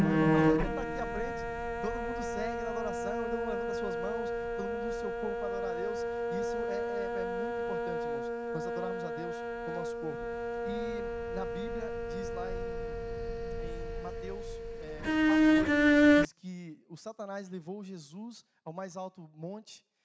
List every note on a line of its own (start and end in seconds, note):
0.00 0.60 D#3
0.63 15.03 A#3
15.04 15.64 D#4
15.67 16.25 D4